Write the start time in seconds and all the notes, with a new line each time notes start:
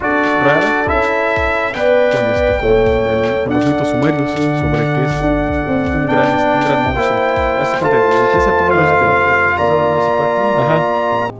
0.00 D4 F#4 A4 D5
0.87 C#4 E4 E5
1.73 B3 B4 D5 G5
2.61 A3 A4 C#5
3.46 D4 D5 F#5
4.33 D3
5.20 D4
5.67 C4
6.07 B3 D4 G5
6.94 A#3 E4 C5
7.81 A3 F4 A5
8.70 F5
9.57 A#3 D5 A#5